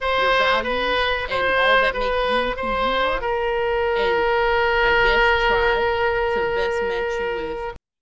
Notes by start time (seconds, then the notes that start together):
0.00 C5
0.63 B4
1.30 C5
1.93 B4
2.56 C5
3.21 A#4